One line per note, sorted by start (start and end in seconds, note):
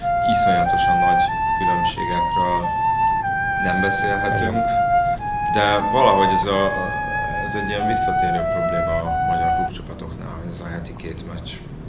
0.00 0.64 F5
0.64 1.26 G5
1.26 1.91 A5
1.96 2.60 A#5
2.62 3.22 A5
3.22 4.51 G5
4.51 5.16 F5
5.18 5.80 G#5
5.80 6.44 A5
6.49 7.77 G#5
7.77 8.37 F#5
8.37 9.01 E5
9.04 9.68 F#5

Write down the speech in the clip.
iszonyatosan nagy különbségekről nem beszélhetünk. De valahogy ez, a, ez egy ilyen visszatérő probléma a magyar klubcsapatoknál, hogy ez a heti két meccs